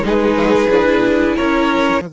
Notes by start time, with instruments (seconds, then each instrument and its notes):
0.00 cello G#3, viola D#4, violin G#4
0.06 violin B4
0.69 cello D4, viola E4
1.36 cello C#4, violin A#4 C#5